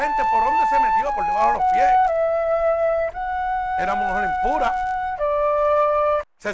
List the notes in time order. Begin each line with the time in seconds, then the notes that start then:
0.00 A5
1.05 G#5
1.57 F#5
2.07 E5
3.13 F#5
5.18 D5